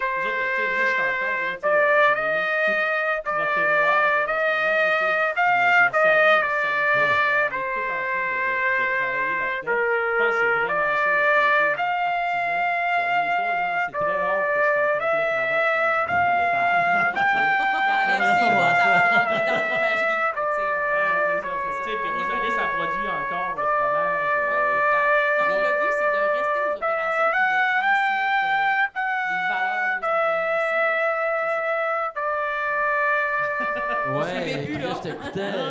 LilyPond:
\new Staff \with { instrumentName = "trumpet" } { \time 4/4 \tempo 4 = 56 c''4. d''8 dis''4 d''4 | dis''4 f''8 dis''8 d''4 c''4~ | c''4 ais'4 d''4 f''4~ | f''4 d''4 e''4 f''4 |
g''4 f''4 e''4 d''4 | cis''2 d''2~ | d''4 e''8 fis''8 g''4 fis''4 | e''2 d''2 | }